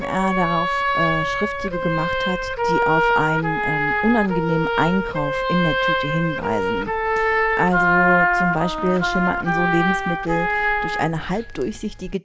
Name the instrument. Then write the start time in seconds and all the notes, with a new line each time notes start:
oboe
0.00 C#5
1.71 C5
2.57 A#4
3.42 G#4
4.29 A#4
5.14 C5
6.42 A#4
6.86 A4
7.71 F4
8.58 D#4
8.99 F4
9.45 G4
10.27 G#4